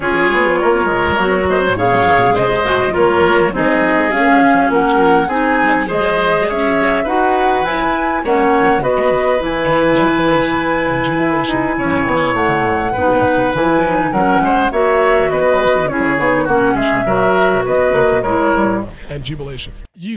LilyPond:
<<
  \new Staff \with { instrumentName = "flute" } { \time 4/4 \tempo 4 = 102 cis''2~ cis''8 dis''16 cis''16 f''4 | dis''4 cis''4 dis''4 f''4 | fis''4 gis''4 dis''4 e''4 | fis''4 gis''4 fis''4 dis''4 |
gis''1~ | gis''4 fis''2 gis''4 | fis''4 e''4 dis''4 cis''4 | fis''8 e''4. dis''4 cis''4 | }
  \new Staff \with { instrumentName = "oboe" } { \time 4/4 gis'4 ais'4. c''8 cis''4 | c''4 ais'4 gis'2 | ais'4 gis'4 c''4 cis''4 | b'2 cis''4 b'4~ |
b'1 | cis''2 b'2 | ais'8 c''8 cis''4 b'4 gis'4 | fis'8 gis'8 ais'4 b'4 ais'4 | }
  \new Staff \with { instrumentName = "clarinet" } { \time 4/4 f'2 fis'4 gis'4~ | gis'8 fis'8 f'4 dis'4 cis'4~ | cis'4 dis'4 gis'2 | fis'4 e'4 cis'4 fis'4 |
e'1~ | e'2 dis'4 e'8 dis'8 | cis'4 fis'2 e'8 dis'8 | cis'4 fis'2 e'4 | }
  \new Staff \with { instrumentName = "bassoon" } { \time 4/4 cis'8 b8 ais8 gis8 fis4 cis4 | gis4 ais4 c'4 cis'4 | ais4 c'4 gis4 cis'4 | dis'4 e'4 ais4 b4 |
e2. e'8 dis'8 | cis'8 b8 a4 b4 e4 | fis8 gis8 ais4 b4 cis'8 b8 | ais8 gis8 fis4 b8 ais8 gis8 g8 | }
>>